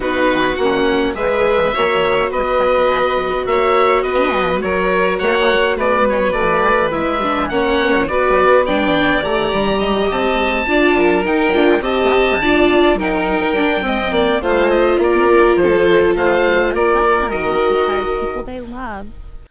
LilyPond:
<<
  \new Staff \with { instrumentName = "oboe" } { \time 4/4 \tempo 4 = 104 b'4 fis''4 e''2 | dis''2 e''4 dis''4 | cis''4 fis''4 d''8 cis''8 d''4 | e''4 fis''4 d''4 g''4 |
ais''4. a''2 g''8~ | g''8 a''2 g''4.~ | g''4 f''8 dis''8 d''4 c''4 | f''4 d''4 dis''2 | }
  \new Staff \with { instrumentName = "violin" } { \time 4/4 fis'2 b'4 cis''4 | b'2 cis''4 b'4 | ais'4 cis''4 b'2~ | b'4 cis''4 b'4 d''4~ |
d''4 dis''4. d''8 ais'4~ | ais'8 dis''4 d''4 ais'4. | dis''8 d''8 c''4 ais'4 a'4 | c''4 ais'2. | }
  \new Staff \with { instrumentName = "viola" } { \time 4/4 dis'4 cis'4 gis'4 fis'4~ | fis'1~ | fis'1 | e'8 d'8 cis'4 fis'4 d'4 |
g'2~ g'8 f'4 dis'8 | f'8 g'4 f'4 dis'4 d'8 | c'4 f'2.~ | f'2 fis'2 | }
  \new Staff \with { instrumentName = "bassoon" } { \time 4/4 b4 ais4 gis4 ais4 | b2 ais4 b4 | fis4 ais4 b4 a4 | gis4 ais4 b2 |
a8 g4 c'4 d'4 dis'8 | d'8 c'4 d'4 dis'4 d'8 | c'8 ais8 a4 ais4 f4 | a4 ais4 dis2 | }
>>